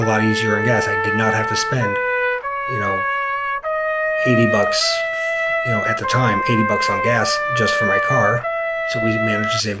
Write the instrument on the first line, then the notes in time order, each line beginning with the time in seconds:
trumpet
0.00 A4
1.80 B4
2.42 C#5
3.63 D#5
4.79 E5
6.02 C5
7.19 D5
8.43 E5